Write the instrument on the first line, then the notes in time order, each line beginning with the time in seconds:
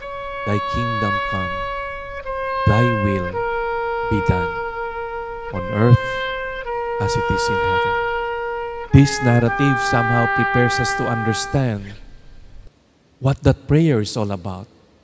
oboe
0.00 C#5
2.24 C5
3.33 A#4
5.54 C5
6.65 A#4
8.89 G#4
9.45 G4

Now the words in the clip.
Thy kingdom come, thy will be done on earth as it is in heaven. This narrative somehow prepares us to understand what that prayer is all about.